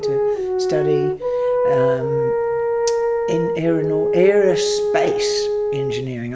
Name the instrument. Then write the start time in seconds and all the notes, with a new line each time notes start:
horn
0.00 G#4
0.35 F#4
1.20 B4
1.99 A#4
3.64 G#4